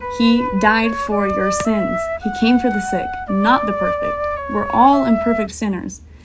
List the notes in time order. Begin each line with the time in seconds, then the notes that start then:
0.00 B4
0.82 C#5
1.10 D5
1.64 E5
2.20 F#5
3.27 D5
4.35 C#5
4.91 E5